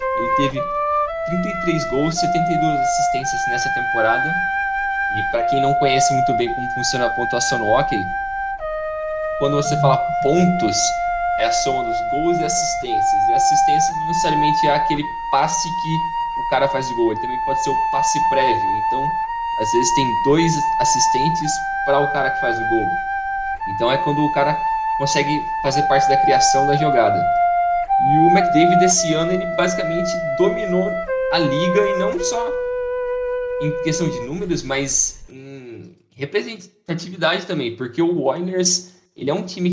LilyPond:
\new Staff \with { instrumentName = "flute" } { \time 4/4 \tempo 4 = 56 c''8 d''8 e''4 f''4 g''4~ | g''4 f''4 g''2 | dis''4 f''2. | g''4 a''4 ais''2 |
a''2 ais''4 a''4 | g''2 a''2 | g''4 f''4 g''8 f''8 e''4~ | e''4 c''4 b'2 | }